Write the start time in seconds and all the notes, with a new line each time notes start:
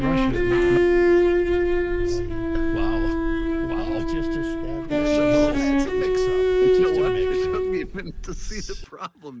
0.00 C4
0.33 F4
2.28 E4
4.89 D4
5.53 C#4
5.88 F#4